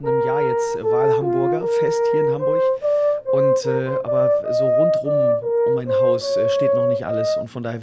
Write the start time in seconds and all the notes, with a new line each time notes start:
0.03 A#4
0.82 A4
1.21 F4
1.60 A#4
2.38 C5
2.81 D5
3.25 C5
3.63 A#4
3.84 C5
4.05 D5
4.43 D#5
5.04 D5
5.42 A#4
5.85 C5
6.20 C#5
7.04 D#5